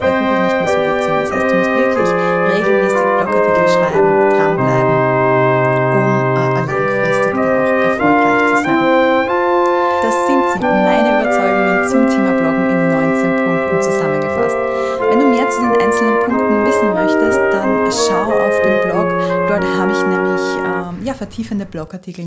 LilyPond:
<<
  \new Staff \with { instrumentName = "trumpet" } { \time 4/4 \tempo 4 = 92 g''2 dis''4 d''4~ | d''4 c''4 b'4 c''4~ | c''2~ c''16 d''4 dis''8.~ | dis''16 f''4 g''4 a''4.~ a''16~ |
a''16 g''4 f''4 e''4.~ e''16~ | e''2. f''4 | d''4 c''4 ais'4 c''8 cis''8 | dis''4 cis''8 c''8 ais'2 | }
  \new Staff \with { instrumentName = "horn" } { \time 4/4 dis''4 d''4 c''2 | b'4 c''4 g'2~ | g'2~ g'16 b'4 c''8.~ | c''16 ais'4 c''2~ c''8.~ |
c''16 d''2 c''4.~ c''16~ | c''1 | ais'4 gis'4 g'4 gis'8 ais'8 | c''4 cis''4 fis'2 | }
  \new Staff \with { instrumentName = "trombone" } { \time 4/4 c''4 g'2 gis'4 | g'8 f'8 dis'4 d'4 dis'4~ | dis'2~ dis'16 g'4.~ g'16~ | g'16 f'4 c'4 f'4.~ f'16~ |
f'16 d'4 g'2~ g'8.~ | g'2. f'4~ | f'4 dis'2. | gis'2 cis'2 | }
  \new Staff \with { instrumentName = "tuba" } { \time 4/4 c'4 b4 c'4 f4 | g4 gis8 f8 g4 c4~ | c2~ c16 g4 c'8.~ | c'16 d'4 e'4 f'4.~ f'16~ |
f'16 b2 c'4.~ c'16~ | c'4 g4 ais4 a4 | ais4 c'8 cis'8 dis'8 cis'8 c'8 ais8 | gis8 fis8 f4 fis2 | }
>>